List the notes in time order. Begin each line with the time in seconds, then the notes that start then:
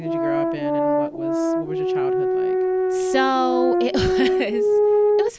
0.00 E4
0.55 D4
1.12 E4
1.65 F#4
3.34 F4
3.89 F#4
4.46 G#4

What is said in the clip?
did you grow up in and what was what was your childhood like? So it was it was